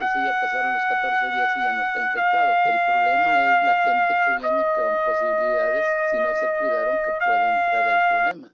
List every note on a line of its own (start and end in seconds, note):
0.00 2.16 F#5
2.16 4.38 F5
4.42 7.20 D#5
7.20 8.31 F5